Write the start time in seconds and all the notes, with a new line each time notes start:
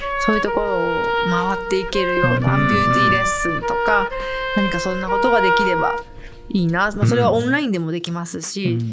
0.00 C#5
0.46 A#4
1.93 C5
2.40 D5
3.61 A#4
4.10 C5
5.07 A#4